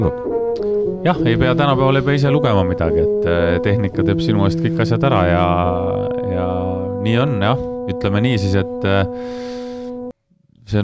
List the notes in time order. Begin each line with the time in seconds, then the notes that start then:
0.01 B3
0.30 A#3
0.58 G#3
0.84 F#3
1.15 E3
1.68 F#3
2.25 B3
2.84 G#3
3.36 B3
3.94 E3
5.62 B3